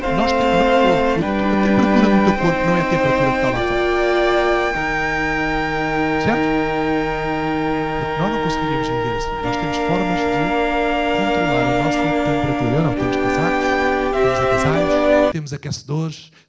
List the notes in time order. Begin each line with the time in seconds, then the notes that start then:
0.00 A3 C4 C5 F5
1.18 G3 D4 B4 G5
2.36 C4 D#4 C5
3.55 A#3 F4 D5
4.73 D#3 D#4 A#4
9.41 A#3 D4 F5
12.95 B3 G4 G5
14.12 C4 E5
14.73 B3 D4 D5